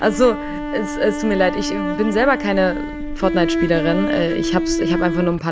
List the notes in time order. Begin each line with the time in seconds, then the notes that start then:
0.00 D4
3.21 E4
3.72 D4
4.28 E4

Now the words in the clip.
Also, es, es tut mir leid, ich bin selber keine Fortnite-Spielerin. Äh, ich habe ich hab einfach nur ein paar